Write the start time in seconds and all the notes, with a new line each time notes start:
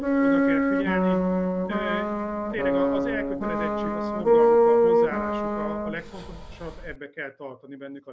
0.00 C#4
0.85 F#3
1.69 G#3
2.57 C#3
3.39 G#3
4.24 A#3
5.10 G#3